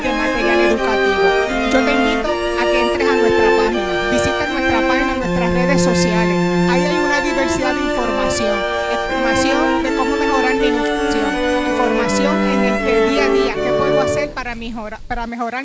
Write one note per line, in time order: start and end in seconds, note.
0.00 1.12 C4
0.00 0.37 D#4
0.00 0.39 C5
0.00 0.75 G#5
0.39 0.77 F4
0.39 0.76 D5
0.76 1.46 G4
0.76 2.24 D#5
0.76 1.48 G5
1.12 1.49 A#3
1.46 2.25 A3
1.46 2.21 C4
1.46 2.22 F5
2.24 2.98 A#3
2.24 4.47 F4
2.24 2.97 D5
2.24 2.99 A#5
2.97 3.72 C4
2.97 3.71 A4
2.97 3.72 A5
3.72 4.46 A#3
3.72 4.46 D5
3.72 5.20 G5
4.47 5.21 C4
4.47 5.21 E4
4.47 7.61 C5
5.20 6.89 F3
5.20 9.09 F4
5.20 8.35 A5
6.89 7.25 F4
7.25 7.59 E4
7.59 7.96 D4
7.59 9.08 D5
7.98 8.35 C4
8.36 9.10 A#3
8.36 9.85 G5
9.08 9.81 C4
9.08 10.57 E4
9.08 9.45 C5
9.47 9.84 A#4
9.81 10.55 C#4
9.81 11.32 A4
9.81 10.59 A5
10.57 12.79 D4
10.57 10.96 D4
10.57 12.04 F#5
10.96 11.33 C#4
11.32 11.69 B3
11.32 12.80 B4
11.69 12.06 A3
12.04 12.78 G3
12.04 13.52 E5
12.78 13.52 A3
12.78 13.51 C#4
12.78 13.14 A4
13.14 13.51 G4
13.51 14.28 D3
13.51 14.25 A3
13.51 14.27 F#4
13.51 14.29 D5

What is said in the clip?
de material educativo. Yo te invito a que entres a nuestra página, visites nuestra página, nuestras redes sociales. Ahí hay una diversidad de información, información de cómo mejorar mi nutrición, información en el de día a día, qué puedo hacer para mejorar, para mejorar